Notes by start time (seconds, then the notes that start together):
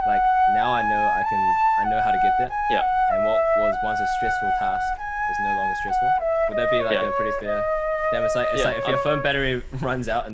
0.00 F#5
0.62 G#5
1.23 A5
1.83 F#5
2.49 G#5
2.79 F#5
3.10 E5
3.72 F#5
4.97 G#5
5.88 F#5
6.19 E5
6.51 D#5
6.79 C#5
7.44 D#5
8.69 C#5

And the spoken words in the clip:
Like now, I know I can. I know how to get there. Yep. And what was once a stressful task is no longer stressful. Would that be like Yeah. a pretty fair? Damn, it's like it's Yeah, like if your I've- phone battery runs out in